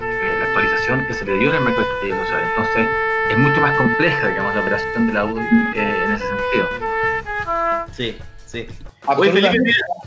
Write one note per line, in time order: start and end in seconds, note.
0.00 1.26 A4
1.26 2.09 B4
2.09 5.34 A4
5.35 5.76 G#4
5.76 6.18 A4
6.19 6.80 B4
6.80 7.21 A4
7.25 7.45 G#4
7.45 7.87 E4